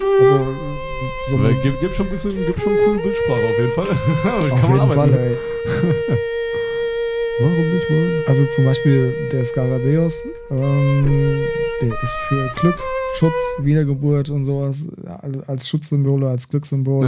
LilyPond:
\new Staff \with { instrumentName = "viola" } { \time 4/4 \tempo 4 = 141 g'4 c''2.~ | c''4. ais'8 gis'4 ais'4~ | ais'4 c''2 ais'4~ | ais'1~ |
ais'1~ | ais'1~ | ais'4 c''4 ais'2 | dis''4. d''8 c''4 b'4 | }